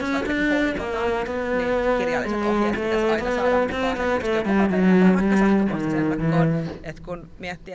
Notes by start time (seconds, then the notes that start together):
0.00 C#4
0.25 D4
0.77 A#3
1.26 B3
2.24 G#3
2.75 A3
3.18 B3
3.71 C4
3.96 B3
4.21 A3
4.45 G3
4.69 F#3
5.18 G3
5.71 D#3
6.18 E3